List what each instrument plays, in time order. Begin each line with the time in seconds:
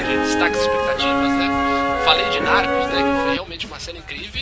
0.00 double bass C4, cello D#4, saxophone G#4, trumpet G#5
0.47 double bass G#3, cello G#4, saxophone C5
0.98 double bass C#4, saxophone C#5, trumpet F5
1.93 double bass B3
2.41 double bass A#3, cello C#4, trumpet F#5
2.66 double bass B3
2.88 double bass C#4, saxophone G#4, trumpet G#5
3.13 saxophone B4